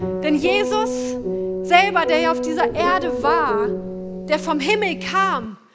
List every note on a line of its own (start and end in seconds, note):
0.00 0.41 F#3
0.43 1.22 B3
1.22 2.03 F#3
2.03 2.59 B3
2.59 2.69 A#3
2.77 2.84 G#3
2.84 3.02 C#4
3.02 3.22 B3
3.23 3.43 A#3
3.47 3.64 G#3
3.64 5.46 F#3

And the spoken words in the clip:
denn Jesus selber, der ja auf dieser Erde war, der vom Himmel kam